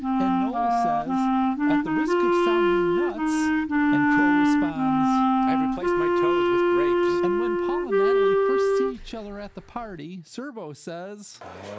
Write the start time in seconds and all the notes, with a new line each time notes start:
0.00 C4
0.51 A#3
1.05 C4
1.56 D4
1.83 D#4
2.06 F4
3.14 D#4
3.67 D4
4.73 C4
5.80 F4
7.88 G4